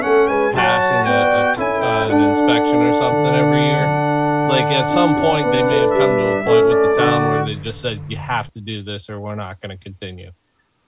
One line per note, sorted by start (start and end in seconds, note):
0.00 0.28 A3
0.00 0.51 C#4
0.00 0.28 A4
0.00 0.27 F#5
0.27 0.54 G#3
0.27 0.54 B4
0.27 0.53 G#5
0.54 1.05 F#3
0.54 1.57 F#4
0.54 1.05 C#5
0.54 1.04 A5
1.04 1.57 B3
1.04 1.57 D5
1.04 1.56 G5
1.57 2.09 C#4
1.57 2.08 E4
1.57 5.41 A4
1.57 1.81 G#5
1.81 2.07 G5
2.09 3.10 D4
2.09 6.45 D4
2.09 5.90 F#5
3.10 4.89 D3
4.90 5.15 D4
5.17 5.43 C#4
5.41 5.68 B3
5.41 6.43 B4
5.69 5.93 A3
5.90 6.44 G3
5.90 6.66 E5
6.45 6.96 A3
6.45 6.96 C#4
6.45 7.48 A4
6.70 7.47 D5
6.96 7.47 D3
6.96 7.49 F#4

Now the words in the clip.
passing a, a uh, an inspection or something every year. Mm. Like at some point they may have come to a point with the town where they just said you have to do this or we're not going to continue.